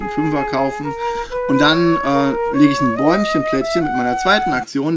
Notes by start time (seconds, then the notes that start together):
0.00 G#4
0.83 A#4
1.30 B4
1.69 C#5
2.13 A#4
2.53 C#5
2.96 D#5
3.60 E5
3.80 F#5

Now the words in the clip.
einen Fünfer kaufen. Und dann äh, lege ich ein Bäumchenplättchen mit meiner zweiten Aktion,